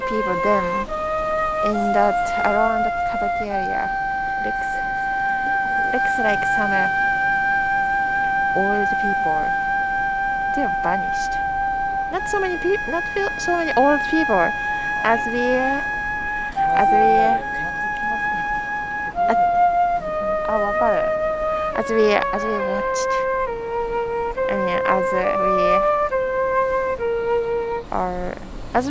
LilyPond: \new Staff \with { instrumentName = "flute" } { \time 4/4 \tempo 4 = 69 c''4 dis''4 f''2 | g''1~ | g''1~ | g''2 gis''2~ |
gis''2. g''4 | gis''2 f''4 dis''4~ | dis''4 cis''4 c''4 ais'4 | c''4 d''4 c''4 ais'4 | }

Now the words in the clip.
people, them in that around the cafeteria looks looks like some old people. They are vanished. Not so many people, not so many old people as we, as we, as, oh, as we, as we watched. I mean, as we are, as